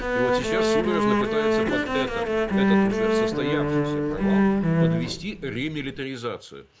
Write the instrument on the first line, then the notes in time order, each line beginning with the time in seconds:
cello
0.00 B3
0.42 A3
0.84 G#3
1.25 A3
1.69 D4
1.86 C4
2.08 A#3
2.26 A3
2.50 G3
2.90 A3
3.31 D3
4.20 G3
4.62 E3